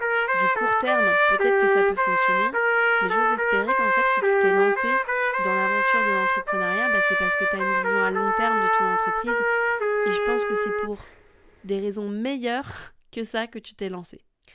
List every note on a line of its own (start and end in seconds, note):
0.00 0.27 A#4
0.27 0.55 C5
0.55 0.83 A4
0.86 1.39 D5
1.39 1.95 G4
1.97 2.53 C5
2.53 3.09 A#4
3.09 3.37 A4
3.37 3.66 A#4
3.67 4.22 C5
4.22 4.76 G4
4.76 5.04 C5
5.07 5.32 B4
5.32 6.44 C5
6.46 7.59 D5
7.59 7.84 C5
7.84 8.12 A#4
8.14 9.26 A4
9.26 9.80 A#4
9.80 10.92 G#4